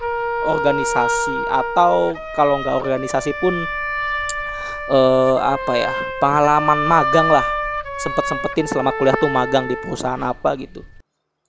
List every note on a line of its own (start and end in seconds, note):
0.00 2.14 A#4
2.14 2.83 D#5
2.83 5.33 D5
5.35 6.42 C5
6.42 7.84 D5
7.84 8.55 C#5
8.57 10.00 A4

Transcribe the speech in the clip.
organisasi. Atau kalau nggak organisasi pun eh, apa ya pengalaman magang lah. Sempet sempetin selama kuliah tuh magang di perusahaan apa gitu.